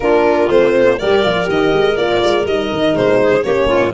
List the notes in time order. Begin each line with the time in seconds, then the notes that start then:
0.00 A#3 D4 F4 A#4
0.48 A3 C4 C5
0.98 G3 G4 A#4 D5
1.23 F3 F4
1.44 D#3 G4 D#5
1.72 G#3
1.96 A#3 F4 D5
2.23 G#3
2.45 G3 D#4 D#5
2.72 D#3
2.93 G#3 C5
3.23 G#4
3.43 A#3 C#4 G4 C#5
3.68 F4